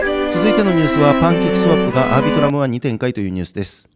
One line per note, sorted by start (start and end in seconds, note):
0.00 0.64 B3
0.00 0.66 D4
0.00 0.31 G4
0.00 0.65 D5
0.33 0.63 F4
0.63 1.90 C4
0.63 1.28 C4
0.63 1.26 E4
0.63 1.27 E5
1.27 1.90 F#3
1.27 1.89 A4
1.27 1.91 D5
1.89 2.50 G#3
1.89 2.50 B3
1.89 2.50 B4
1.89 2.21 E5
2.21 2.50 D5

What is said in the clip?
続いてのニュースはパンケーキスワップがアービトラム1に展開というニュースです。